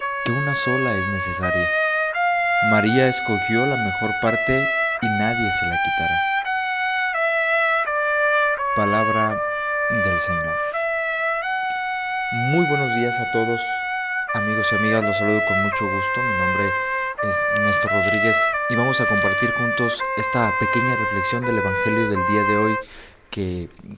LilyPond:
\new Staff \with { instrumentName = "trumpet" } { \time 4/4 \tempo 4 = 84 cis''2 dis''4 f''4 | fis''2 e''4 fis''4 | g''4 fis''4 e''4 d''4 | cis''4 d''2 e''4 |
fis''1 | d''4 e''4 c''2 | d''4 e''4 d''2 | c''2 b'4 c''4 | }